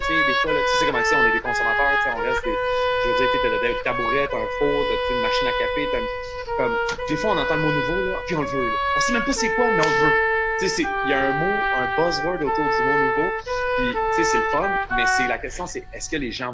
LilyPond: \new Staff \with { instrumentName = "oboe" } { \time 4/4 \tempo 4 = 125 cis''4 b'4 a'4 gis'4~ | gis'8 ais'8 b'2. | cis''4 b'2.~ | b'4. ais'4 b'4.~ |
b'4. cis''2 a'8~ | a'2~ a'8 g'4.~ | g'2 a'2 | b'4 a'4. g'8 fis'4 | }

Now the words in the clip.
Tu des fois, là, tu sais comment c'est, on est des consommateurs, tu on reste des, je veux dire, tu as des tabourets, t'as un four, t'as une machine à café, comme, des fois, on entend le mot nouveau, là, puis on le veut, là. On sait même pas c'est quoi, mais on le veut. Tu sais, il y a un mot, un buzzword autour du mot nouveau, puis, tu sais, c'est le fun, mais c'est, la question, c'est, est-ce que les gens